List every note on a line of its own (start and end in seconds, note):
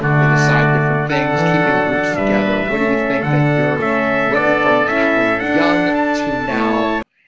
0.00 1.35 D3
0.00 1.08 A3
0.00 1.09 F#4
0.00 1.08 D5
1.08 2.70 D4
1.08 2.16 A4
1.08 2.15 F#5
1.35 1.61 E3
1.61 2.15 F#3
2.15 2.69 G3
2.15 2.70 B4
2.15 3.22 E5
2.69 3.22 A3
2.69 3.25 C#4
2.69 6.50 A4
3.22 3.76 D3
3.22 3.78 D4
3.22 3.76 F#5
3.78 4.32 A3
3.78 4.32 C#4
3.78 4.34 E5
4.33 4.86 B3
4.33 4.87 D4
4.33 4.87 D5
4.86 5.40 C#4
4.86 5.38 E4
4.86 5.39 E5
5.38 6.46 D4
5.38 6.48 D4
5.38 5.93 F#5
5.94 7.02 A5
6.48 7.02 A3
6.48 7.02 E4
6.48 7.03 C#5